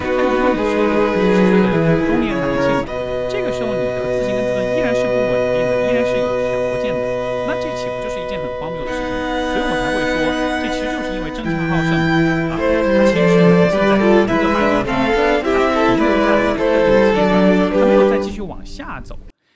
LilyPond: <<
  \new Staff \with { instrumentName = "violin" } { \time 4/4 \tempo 4 = 105 b'1 | cis''4 dis''2.~ | dis''1~ | dis''2.~ dis''8 fis''8~ |
fis''1 | g''2 c''4 d''4~ | d''4 e''4 f''4 e''4 | d''4 c''4 d''4 b'4 | }
  \new Staff \with { instrumentName = "violin" } { \time 4/4 fis'4 gis'2.~ | gis'8 ais'8 b'2.~ | b'1~ | b'1~ |
b'1~ | b'2 c''2 | b'8 a'8 b'4 a'4 g'8 a'8 | b'4 a'2 g'4 | }
  \new Staff \with { instrumentName = "viola" } { \time 4/4 dis'2. e'4~ | e'4 fis'2.~ | fis'1~ | fis'2.~ fis'8 dis'8~ |
dis'1 | e'2. a'4 | g'8 f'8 e'8 d'8 c'8 d'8 e'4~ | e'2 d'2 | }
  \new Staff \with { instrumentName = "cello" } { \time 4/4 b4 gis4 fis4 e8 dis8 | cis4 b,2.~ | b,1~ | b,2.~ b,8 b8~ |
b1 | e2 a8 g8 f4 | g4 gis4 a8 b8 c'4 | gis4 a8 g8 fis4 g4 | }
>>